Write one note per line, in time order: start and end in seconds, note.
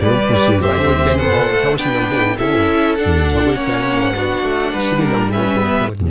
0.00 0.60 G3
0.00 1.20 G4
0.00 0.61 B4
0.00 0.59 D5
0.61 1.19 C4
0.61 1.77 C5
0.61 1.17 E5
1.17 1.48 B3
1.17 1.77 A4
1.17 1.76 F#5
1.49 1.76 A3
1.76 2.35 B3
1.76 2.36 D4
1.76 2.36 B4
1.76 2.37 G5
2.37 2.98 C#4
2.37 2.98 E4
2.37 3.54 A4
2.37 2.95 E5
2.95 3.55 D4
2.95 5.30 F#5
3.54 4.14 A#3
3.54 4.14 C#4
3.54 4.13 C#5
4.14 4.43 B3
4.14 5.32 D4
4.14 4.72 F#4
4.43 4.72 A3
4.72 5.90 G3
4.72 5.01 B4
5.01 5.31 A#4
5.31 5.60 C#4
5.31 5.90 B4
5.31 5.90 E5
5.60 5.89 B3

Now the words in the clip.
대형 버스가 많이 올 때는 뭐 4, 50명도 오고 음. 적을 때는 뭐 10여 명도 오고 그러거든요.